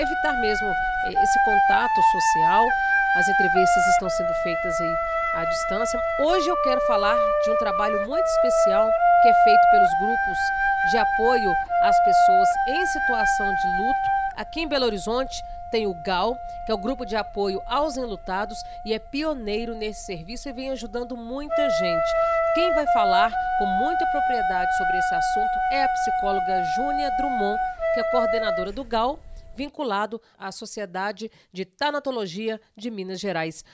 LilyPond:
\new Staff \with { instrumentName = "flute" } { \time 4/4 \tempo 4 = 67 fis''4~ fis''16 g''8. a''4 g''4 | f''8 e''2~ e''8 d''4~ | d''4 e''4 f''4 g''4~ | g''4 f''4 g''2 |
f''1~ | f''1 | e''4. f''8 fis''2~ | fis''2. e''4 | }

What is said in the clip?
evitar mesmo eh, esse contato social. As entrevistas estão sendo feitas aí à distância. Hoje eu quero falar de um trabalho muito especial que é feito pelos grupos de apoio às pessoas em situação de luto. Aqui em Belo Horizonte tem o GAL, que é o grupo de apoio aos enlutados e é pioneiro nesse serviço e vem ajudando muita gente. Quem vai falar com muita propriedade sobre esse assunto é a psicóloga Júnia Drummond, que é coordenadora do GAL vinculado à Sociedade de Tanatologia de Minas Gerais.